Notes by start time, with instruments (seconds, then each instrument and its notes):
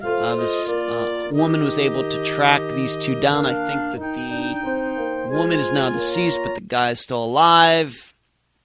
0.00 tuba A3, clarinet F4 F5, horn C5
0.36 clarinet D#5
0.65 tuba A#3, horn A#4, clarinet D5
1.31 tuba D#3, clarinet G4 D#5
3.30 tuba A#3, clarinet D4 F5
3.96 tuba D#4, clarinet D#4 G5
4.30 tuba D4
4.62 tuba C4, horn C5
4.97 tuba A#3
5.28 tuba G#3, clarinet F4 G#5
5.92 tuba A#3, horn C#5
6.12 clarinet A#5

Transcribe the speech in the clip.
Uh, this uh, woman was able to track these two down. I think that the woman is now deceased, but the guy is still alive.